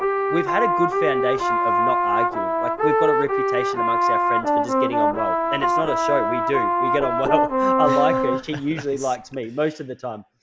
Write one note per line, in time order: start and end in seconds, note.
0.00 0.47 G4
0.47 0.91 F4
0.91 1.38 G4
1.39 2.32 F4
2.32 2.78 E4
2.78 3.25 A4
3.28 3.75 G4
3.75 4.44 F4
4.44 4.67 D4
4.67 4.90 C4
4.90 5.14 D4
5.14 5.61 E4
5.61 5.84 F4
5.85 6.52 E4
6.52 6.99 F4
7.01 7.25 E4
7.27 7.49 D4
7.49 8.43 C4